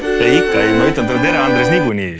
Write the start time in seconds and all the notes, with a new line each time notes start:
0.00 D4 F#4 A4 F#5
0.46 C4 E4
0.95 B3 D4 B4 G5